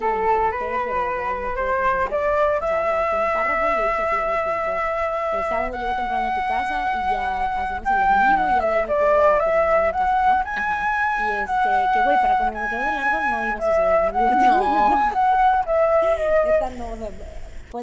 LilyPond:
\new Staff \with { instrumentName = "flute" } { \time 4/4 \tempo 4 = 115 a'4 b'2 c''4 | d''4 e''2.~ | e''2. fis''4~ | fis''2. g''4 |
fis''8 e''8 d''4 e''4 fis''4 | gis''2 fis''2 | gis''2 e''4 fis''4 | gis''4 fis''4 e''4 dis''4 | }